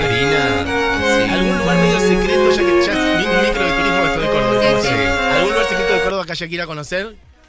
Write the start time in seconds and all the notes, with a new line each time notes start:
0.00 C#4 G#4 F5
0.32 C4
0.65 A#3 A#4 F#5
0.96 G#3 C5
1.27 F#3 C#5 G#5
1.63 F3 G#4
1.94 F#3
2.25 G#3 F#4 C5
2.57 A#3 F4 C#5
2.88 C4 D#4 D#5 F#5
3.23 G#3 G#4 C5
3.53 C#4 C#5 F5
4.19 G#3 C5 D#5
4.82 C#4 C#5 F5
5.16 C4
5.47 A#3 A#4 F#5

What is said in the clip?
Harina así. ¿Algún lugar medio secreto, ya que ya es un micro de turismo de esto de Córdoba que Sí, estamos sí. haciendo? Sí. ¿Algún lugar secreto de Córdoba que haya que ir a conocer?